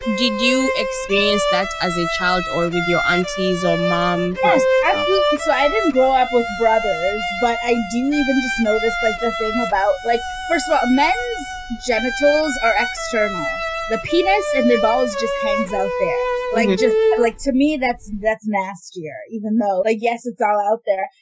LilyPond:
\new Staff \with { instrumentName = "violin" } { \time 4/4 \tempo 4 = 111 c''2 d''4 e''4~ | e''4 f''4 d''2 | c''4 d''4 e''4 f''4~ | f''2. g''4 |
f''4 e''4 fis''2~ | fis''2 g''4 fis''4 | e''2 d''2 | cis''4 b'2 a'4 | }